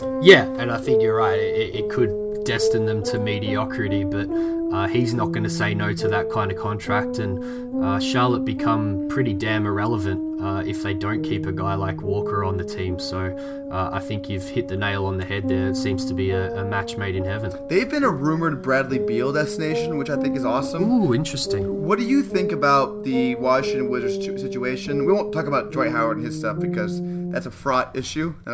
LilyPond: \new Staff \with { instrumentName = "tuba" } { \time 4/4 \tempo 4 = 70 c'4 a4 gis4 a8 b8 | c'8 d'8 e'4 e4 a4 | b4 c'4 d'4 dis'4~ | dis'4 dis4 gis4 cis'4~ |
cis'2 c'4 ais4 | cis'4 fis4 gis4 ais8 c'8 | cis'4 g4 gis4 ais8 gis8 | g4 gis4 dis4 f4 | }